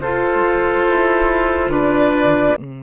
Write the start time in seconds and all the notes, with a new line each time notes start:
0.00 F4 A4 C5
0.88 E4
1.70 D4 B4 D5